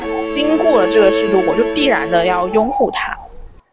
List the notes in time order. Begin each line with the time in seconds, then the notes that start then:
0.00 A3 E4 A4 C#5